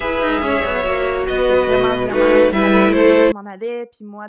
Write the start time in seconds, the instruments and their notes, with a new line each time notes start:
0.00 cello E4, viola G#4, violin B4 E5
0.21 cello D#4
0.41 cello C#4, violin C#5
0.65 cello B3
0.83 cello A#3, viola F#4
1.26 cello B3, violin B4 D#5
1.67 cello B2
2.09 cello A3, viola D#4, violin F#4 B4
2.52 cello G3, viola E4, violin B4 E5
2.91 cello A3, violin A4 C5